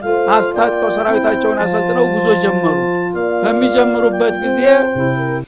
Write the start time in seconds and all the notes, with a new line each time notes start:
0.00 A3 F4 C5 F5
0.53 A#3 D5 G5
1.06 C4 E4 C5
1.57 F3 F4 A5
3.13 A#3 D5 F5
4.11 G5
4.42 C4 C5
4.93 C3 E4
5.16 A#4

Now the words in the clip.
አስታጥቀው ሰራዊታቸውን አሰልጥነው ጉዞ ጀመሩ። በሚጀምሩበት ጊዜ